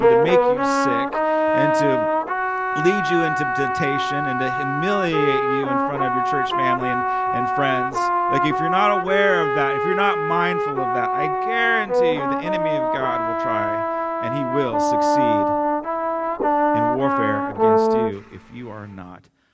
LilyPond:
\new Staff \with { instrumentName = "trombone" } { \time 4/4 \tempo 4 = 106 ais8 b8 cis'4 dis'2 | fis'1~ | fis'4 gis'4 cis'8 fis'4 f'8 | fis'2 f'4 fis'4 |
gis'2. fis'4~ | fis'4 b8 cis'8 dis'4 e'4~ | e'2 d'2 | e'4 d'4 cis'4 a4 | }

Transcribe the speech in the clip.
and to make you sick and to lead you into temptation and to humiliate you in front of your church family and, and friends. Like, if you're not aware of that, if you're not mindful of that, I guarantee you the enemy of God will try and he will succeed in warfare against you if you are not